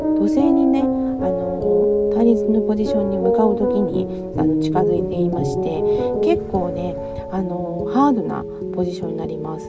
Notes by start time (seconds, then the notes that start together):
0.00 D#4
0.41 E4
0.78 C4
1.19 C#4
1.59 G#3
2.85 C#4
3.21 A#3
3.60 B3
3.92 F#3
4.34 D#3
4.73 G#3
4.95 F#3
5.14 F3
5.37 C#3
5.55 F#3
5.76 G#3
5.97 B3
6.14 G#3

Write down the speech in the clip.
土星にね、あの対立のポジションに向かう時にあの近づいていまして結構ね、あのハードなポジションになります。